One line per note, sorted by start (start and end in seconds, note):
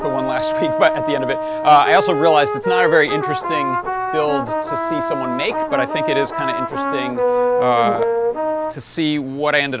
0.00 1.83 D#4
1.83 2.63 G#4
2.63 3.04 A#4
3.08 3.21 G#4
3.21 3.41 F#4
3.43 3.84 F4
3.85 4.26 F#4
4.26 4.46 C#4
4.47 4.66 D#4
4.66 5.47 E4
5.52 5.69 D#4
5.69 5.88 C#4
5.88 6.29 D#4
6.30 6.71 E4
6.73 7.14 C#4
7.14 7.73 B3
7.73 7.83 A#3
7.83 7.93 G#3
7.95 8.34 A#3
8.34 8.75 D#4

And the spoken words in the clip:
the one last week but at the end of it, uh, I also realized it's not a very interesting build to see someone make, but I think it is kind of interesting uh, to see what I ended